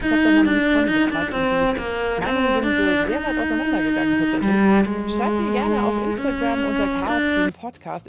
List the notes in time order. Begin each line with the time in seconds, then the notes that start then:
0.02 D#4
0.45 D4
0.87 D#4
1.10 D4
1.31 C4
1.77 A#3
2.24 C4
2.63 D4
3.08 D#4
4.40 G3
4.85 G#3
6.17 C#4
7.07 D4